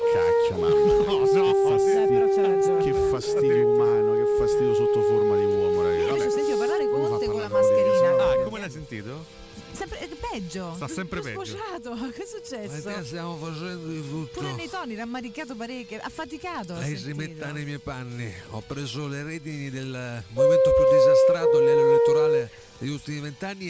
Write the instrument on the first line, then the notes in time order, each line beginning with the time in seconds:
horn
0.00 A#4
0.54 G#4
1.07 G4
3.22 G#4
7.50 C5
8.54 A#4
20.36 C5
21.41 A#4